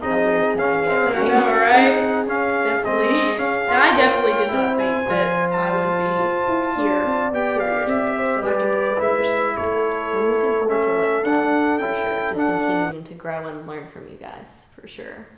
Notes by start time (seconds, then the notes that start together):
0.00 C4 D#4 G#4 D#5
0.58 C#4 F5
0.88 C4
1.13 A#3 C#4 F#4 F#5
1.68 C4 D#4 G#4
2.27 C#4 F5
2.84 G#3 C4 D#5
3.36 C#4 F5
3.68 F4
3.92 A#3 C#5 G5
4.47 C4 E4 C5
4.78 G#5
5.07 F3 F4
5.50 A5
6.18 F4
6.48 E4
6.75 D4 D5
7.05 C4
7.31 B3 G4 G5
7.59 F5
7.86 C4 E5
8.17 C5
8.41 G3 B4 D5
8.96 G#3 E4 E5
9.56 A3 A4 C#5
10.68 C#4 E5
11.23 D4 F#5
11.78 C#4 E4 G5
12.34 D4 F#5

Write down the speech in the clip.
How weird can I get, I right? know, right? It's definitely. And I definitely did not think that I would be here four years ago, so I can definitely understand that. I'm looking forward to what comes for sure. Just continuing to grow and learn from you guys for sure.